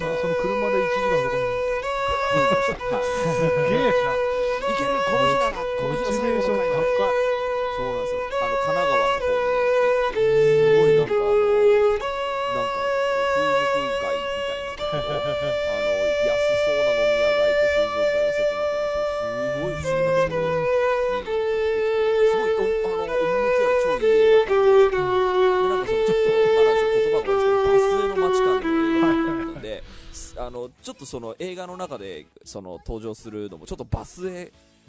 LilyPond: \new Staff \with { instrumentName = "violin" } { \time 4/4 \tempo 4 = 65 b'2 cis''4 b'4~ | b'4 cis''4 b'2~ | b'4 cis''4 b'4 a'4 | gis'4 cis''2. |
d''1~ | d''4. c''8 b'4 a'4~ | a'4 b'4 a'8 g'8 fis'4 | a'4. g'4 fis'8 e'4 | }